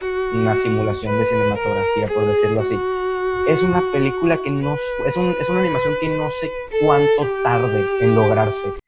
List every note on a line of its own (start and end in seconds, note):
0.01 1.04 F#4
1.05 1.54 B4
1.54 2.06 A#4
2.08 2.58 G#4
2.58 4.61 F#4
4.61 6.68 B4
6.71 7.21 A4
7.21 8.76 G4